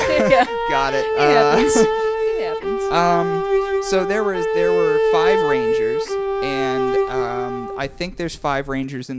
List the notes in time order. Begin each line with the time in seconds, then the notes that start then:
0.00 C5
0.45 A#4
0.87 A4
2.62 G4
4.32 A4
6.07 G4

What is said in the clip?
it. yeah. got it. It Uh, happens. it happens. Um, so there was there were five rangers, and um, I think there's five rangers in